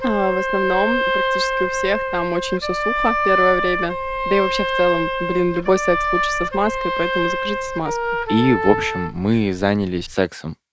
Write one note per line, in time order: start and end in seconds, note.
0.00 2.61 C5
2.61 3.88 D5
3.88 5.62 C5
5.64 6.51 D5
6.51 7.81 C5
7.84 8.26 A#4
8.26 9.13 A4